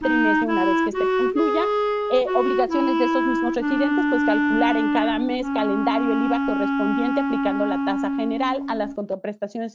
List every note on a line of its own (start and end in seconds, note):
0.01 0.46 D#4
0.46 0.90 E4
0.91 1.33 F#4
1.33 2.22 G#4
2.24 2.67 F#4
2.67 3.57 E4
3.58 5.37 D4
5.39 8.96 C#4